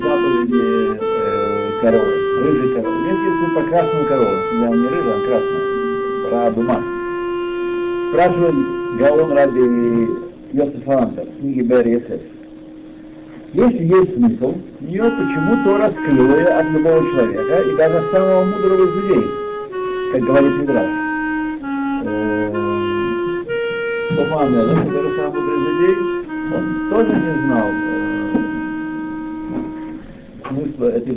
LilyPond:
\new Staff \with { instrumentName = "clarinet" } { \time 4/4 \tempo 4 = 64 f'8 g'8 a'4 g'4 e'4 | a'4 g'2 f'4~ | f'2. dis'4~ | dis'1 |
cis'4 dis'4 f'8 g'8 gis'4~ | gis'4 fis'8 f'8 dis'4 cis'8 dis'8 | f'4 ais'4 gis'8 fis'8 f'4 | dis'1 | }